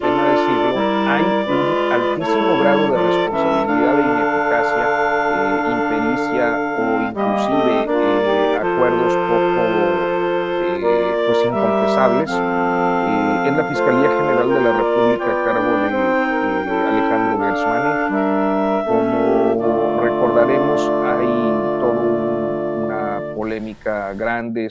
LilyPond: <<
  \new Staff \with { instrumentName = "clarinet" } { \time 4/4 \tempo 4 = 82 d''2. cis''4 | d''8 e''8 f''2.~ | f''4.~ f''16 dis''4 d''4 c''16~ | c''2~ c''8. d''4 e''16~ |
e''8. f''2. g''16~ | g''16 d''8 g''2. f''16~ | f''8. e''2 d''4~ d''16~ | d''1 | }
  \new Staff \with { instrumentName = "saxophone" } { \time 4/4 a'4 ais'4 b'4 a'4~ | a'1~ | a'4.~ a'16 g'4 f'8 g'8 a'16~ | a'2~ a'8. ais'4~ ais'16~ |
ais'8. a'2 c''4 ais'16~ | ais'8. d''4 c''8 ais'8 a'4~ a'16~ | a'8. ais'4 a'8 g'8 f'4~ f'16~ | f'1 | }
  \new Staff \with { instrumentName = "clarinet" } { \time 4/4 f'4 e'4 f'4 e'4 | f'8 cis'8 d'2.~ | d'4~ d'16 c'8 ais8 c'8 d'8 dis'8 f'16~ | f'2.~ f'8. g'16~ |
g'8. c'2 f'4~ f'16~ | f'4~ f'16 d'8 dis'4 e'4 d'16~ | d'4.~ d'16 cis'4 a4~ a16~ | a1 | }
  \new Staff \with { instrumentName = "bassoon" } { \time 4/4 d'4 g4 gis4 a8 g8 | f8 e8 d2.~ | d4.~ d16 g8 a8 ais4 f16~ | f2~ f8. ais4 g16~ |
g8. f2 a4 ais16~ | ais8. b4 c'4 cis'4 d'16~ | d'8. g4 a4 d4~ d16~ | d1 | }
>>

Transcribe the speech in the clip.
pena decirlo, hay un altísimo grado de responsabilidad e ineficacia eh, impericia o inclusive eh, acuerdos poco eh, pues inconfesables en la Fiscalía General de la República a cargo de Alejandro Gersmanero. Como recordaremos, hay toda una polémica grande